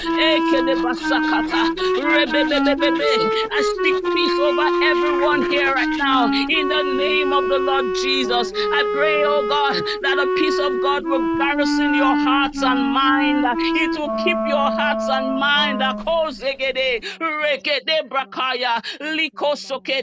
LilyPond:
\new Staff \with { instrumentName = "clarinet" } { \time 4/4 \tempo 4 = 120 e'2 dis'4 e'8 fis'8 | e'8 dis'8 cis'8 e'8 a'4 gis'8 fis'8 | f'2.~ f'8 dis'8 | cis'4 fis'2.~ |
fis'4 gis'2. | fis'2 e'4 d'4~ | d'4 cis'4 d'4 e'4 | a2. gis4 | }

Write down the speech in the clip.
ekele basakata, rebebebebebe. I speak peace over everyone here right now. In the name of the Lord Jesus. I pray, oh God, that the peace of God will garrison your hearts and mind. It will keep your hearts and mind. Akozegede, rekede brakaya,